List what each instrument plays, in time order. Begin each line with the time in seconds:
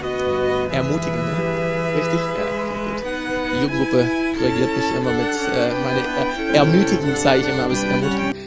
0.00 cello B3, viola F#4, violin B4 D#5
0.69 cello E3, viola G#4, violin E5
2.37 cello G#3
3.02 cello B3, viola D#4, violin F#5
3.67 cello E4, viola E4, violin G#5
4.37 cello C#4, violin A4 A5
5.01 viola D4, cello D4, violin F#5
5.35 cello C#4
5.67 cello B3, violin B4 G5
6.34 cello C#4, viola E4, violin A4
7.02 cello D4, viola D4, violin F#5
7.68 cello G3, violin B4 G5
8.02 viola C#4, violin C#5 F#5
8.17 violin G5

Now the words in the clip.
ermutigen, ne? Richtig? Ja, okay, gut. Die Jugendgruppe korrigiert mich immer mit, äh, meine er ermutigen sage ich immer, aber es ist ermutigen.